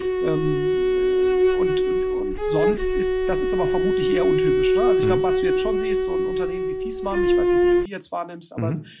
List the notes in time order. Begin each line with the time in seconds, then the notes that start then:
0.00 F#4
2.36 G#4
2.76 F#4
7.11 F4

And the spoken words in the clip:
ähm, äh, und, und, und sonst ist, das ist aber vermutlich eher untypisch. Ne? Also ich glaube, mhm. was du jetzt schon siehst, so ein Unternehmen wie Fiesmann, ich weiß nicht, wie du die jetzt wahrnimmst, aber mhm.